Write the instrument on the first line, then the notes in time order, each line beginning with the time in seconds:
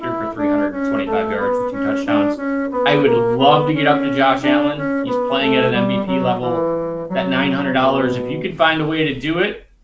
bassoon
0.00 E4
0.37 D4
0.71 C#4
1.05 A3
1.38 B3
1.71 C#4
2.05 D4
2.36 C#4
2.71 B3
3.05 A#3
3.38 B3
3.73 C#4
4.41 D4
4.77 C#4
5.06 B3
5.40 A3
5.72 G3
6.06 F#3
6.41 E3
7.08 F#3
7.78 B2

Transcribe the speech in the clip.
Threw for 325 yards and two touchdowns. I would love to get up to Josh Allen. He's playing at an MVP level. That $900, if you can find a way to do it,